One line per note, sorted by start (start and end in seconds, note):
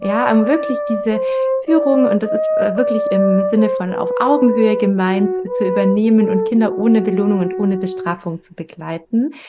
0.00 1.09 D5
1.10 1.64 C5
1.66 2.21 D5
2.21 2.75 D#5
2.75 3.56 D5
3.56 3.83 C5
3.87 4.95 B4
4.95 5.46 F#4
5.46 6.00 B4
6.02 6.54 A4
6.54 8.18 F#4